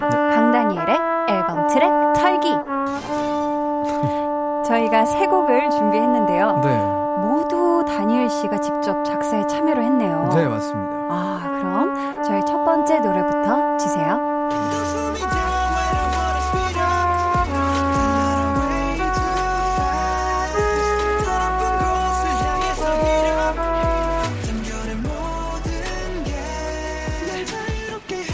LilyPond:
\new Staff \with { instrumentName = "trombone" } { \time 4/4 \tempo 4 = 79 d'4 e'4 d'4. cis'8 | d'1~ | d'1~ | d'2. cis'4 |
d'1 | fis'2 f'4 cis'4~ | cis'4 fis'2 gis'4 | fis'2 dis'4 e'4 | }